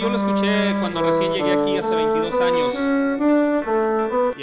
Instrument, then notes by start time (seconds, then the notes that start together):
bassoon
0.00 G3
0.93 E3
1.37 D3
1.80 A3
2.30 B3
2.73 C#4
3.18 D4
3.65 A3
4.09 B3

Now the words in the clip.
yo lo escuché cuando recién llegué aquí hace 22 años. Y